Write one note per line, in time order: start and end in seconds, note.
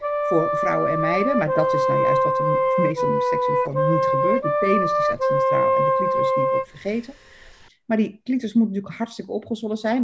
0.00 1.45 D5
1.45 2.94 C5
2.94 3.68 B4
3.73 4.41 C5
4.41 5.15 D5
5.18 6.66 C5